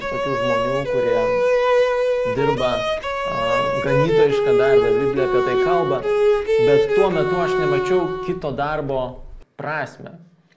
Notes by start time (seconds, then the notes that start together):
0.00 C#5
0.85 B4
2.35 A#4
2.56 D#5
3.02 C#5
3.86 B4
4.07 A4
4.29 G#4
5.15 F#4
6.02 G#4
6.46 A4
6.88 G#4
7.11 F#4